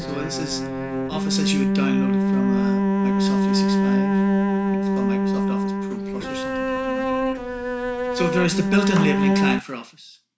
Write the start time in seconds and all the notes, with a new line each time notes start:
0.00 C3
1.11 G3
6.23 C4
7.36 B3
8.50 G3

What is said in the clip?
So this is Office as you would download it from uh, Microsoft 365. I think it's called Microsoft Office Pro Plus or something, I can't remember. So there's the built-in labeling client for Office.